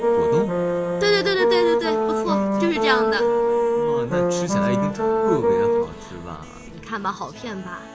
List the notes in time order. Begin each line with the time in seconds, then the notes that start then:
0.00 A#3
0.47 F3
1.37 A#3
1.82 A3
2.26 G3
2.74 A3
3.16 A#3
4.09 F3
4.47 G3
4.97 A3
5.40 A#3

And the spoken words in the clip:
果冻。对对对对对对对，不错，就是这样的。哇，那吃起来一定特别好吃吧？你看吧，好骗吧？